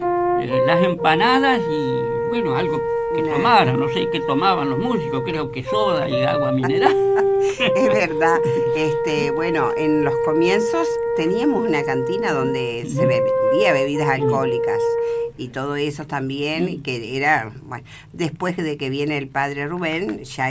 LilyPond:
\new Staff \with { instrumentName = "horn" } { \time 4/4 \tempo 4 = 125 f'4 c''4 ais'2~ | ais'1~ | ais'2.~ ais'8. c''16~ | c''8. d''4 g'2 c''16~ |
c''8. ais'2.~ ais'16~ | ais'1~ | ais'2. c''4~ | c''4 ais'8 a'8 ais'2 | }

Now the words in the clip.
eh, las empanadas y, bueno, algo que tomaran, no sé qué tomaban los músicos, creo que soda y agua mineral. es verdad. Este, bueno, en los comienzos teníamos una cantina donde se vendía bebidas alcohólicas y todo eso también, que era, bueno, después de que viene el padre Rubén, ya